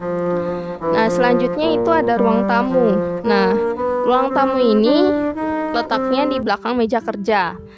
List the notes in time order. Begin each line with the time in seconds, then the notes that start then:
0.00 F3
0.80 E3
1.04 F3
1.59 A#2
2.15 G3
2.68 F3
3.22 A#3
3.75 B3
4.27 C4
4.83 D4
5.34 D#4
5.89 C4